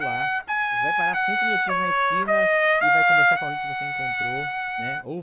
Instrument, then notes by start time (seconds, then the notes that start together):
trumpet
0.00 F#5
0.47 G#5
1.13 F#5
1.68 C#5
2.27 D#5
2.81 F5
3.36 F#5